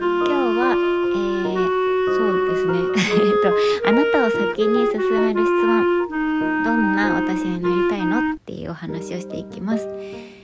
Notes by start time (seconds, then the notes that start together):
0.00 F4
1.52 F#4
3.06 G#4
3.79 A#4
4.57 G#4
4.94 F#4
5.32 F4
6.07 D#4
7.60 F4
7.95 D#4